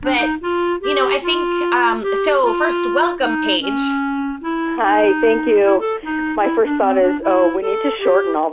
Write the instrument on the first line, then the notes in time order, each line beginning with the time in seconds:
clarinet
0.02 D4
0.16 D#4
0.40 F4
0.80 G4
1.21 F4
2.01 G4
2.43 F4
3.19 D#4
3.59 C#4
4.41 E4
4.81 D#4
5.62 E4
5.79 A4
6.03 D#4
6.39 E4
6.63 D4
6.80 C4
7.00 D4
7.21 E4
7.59 A4
7.98 G4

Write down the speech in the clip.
but you know, I think um, so. First, welcome, Paige. Hi, thank you. My first thought is, oh, we need to shorten all